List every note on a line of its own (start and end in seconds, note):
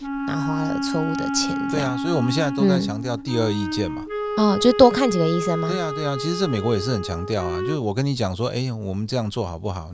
0.00 3.25 C#4
3.25 4.06 D#4
4.06 7.35 G#4
7.36 7.77 F#4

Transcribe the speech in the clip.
然后花了错误的钱。对啊，，所以我们现在都在嗯强调第二意见嘛。哦，就多看几个医生吗？对啊，对啊，其实这美国也是很强调啊，就是我跟你讲说，哎，我们这样做好不好？